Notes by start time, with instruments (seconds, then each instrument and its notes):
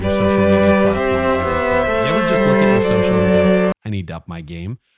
0.00 cello G3, viola G4, violin B4 D5
0.93 cello C4, violin C5 E5
1.43 cello B3
1.86 cello A3, viola A4
2.35 cello G3
2.81 cello F#3, violin D5